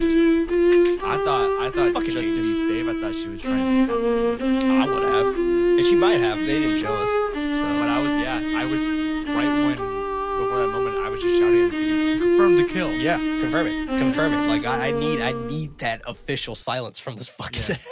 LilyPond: \new Staff \with { instrumentName = "viola" } { \time 4/4 \tempo 4 = 123 e'4 f'4 g'4. f'8 | e'2. c'4 | ais4 c'4 g'4 f'4~ | f'4 dis'4 gis'4 d'4~ |
d'4 dis'2 d'4 | g'2. f'4 | dis'4 f'4 dis'2~ | dis'8 c'8 d'4 ais2 | }